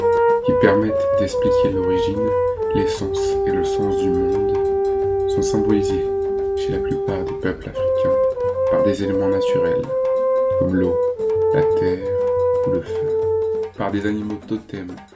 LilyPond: \new Staff \with { instrumentName = "horn" } { \time 4/4 \tempo 4 = 140 ais'4 b'4 cis''4 b'4 | ais'4 b'4 a'4 g'4~ | g'1~ | g'1~ |
g'2 c''4. b'8 | c''4 b'2 c''4~ | c''4 b'4 a'2 | b'2 a'2 | }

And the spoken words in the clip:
qui permettent d'expliquer l'origine, l'essence et le sens du monde, sont symbolisés chez la plupart des peuples africains par des éléments naturels, comme l'eau, la terre ou le feu, par des animaux totems